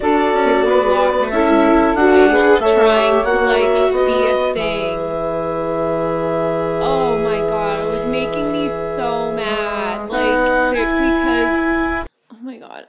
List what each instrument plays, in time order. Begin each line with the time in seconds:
0.00 bassoon D4, viola F#4, saxophone A4, clarinet D5
0.33 bassoon C#4
0.64 bassoon B3, saxophone B4
1.30 bassoon C#4, viola E4, saxophone A4, clarinet E5
1.94 bassoon D4, viola F#4, clarinet F#5
2.28 viola G#4, saxophone B4
2.59 bassoon A3, viola A4, saxophone C#5, clarinet E5
2.94 viola G4
3.24 bassoon A#3, viola F#4, clarinet F#5
3.60 clarinet E5
3.89 bassoon B3, saxophone B4, clarinet D#5
4.54 bassoon E3, viola G#4, clarinet E5
9.45 bassoon G#3
10.09 bassoon B3, viola D#4, clarinet F#5
10.73 viola E4, bassoon E4, clarinet G#5